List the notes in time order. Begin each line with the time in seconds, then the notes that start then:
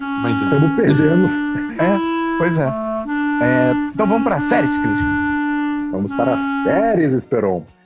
0.00 C#4
0.86 D4
1.75 E4
2.62 A3
3.05 D4
3.93 C#4
4.33 D4
6.06 C#4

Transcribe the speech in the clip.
Vai entender. Estamos perdendo. É, pois é. é. Então vamos para séries, Christian? Vamos para séries, Esperon.